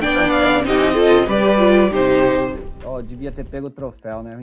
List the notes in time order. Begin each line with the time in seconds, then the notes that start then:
0.00 B3 D4 D5 G5
0.30 F5
0.64 C4 D#4 G4 D#5
0.93 F4 A4
1.27 G3 G4 B4 D5
1.58 F4
1.90 C3 D#4 G4 C5